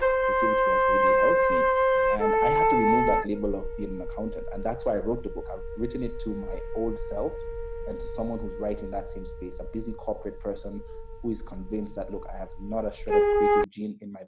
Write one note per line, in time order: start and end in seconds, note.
0.00 2.18 C5
2.19 3.24 A4
3.24 13.06 A#4
13.09 13.63 G#4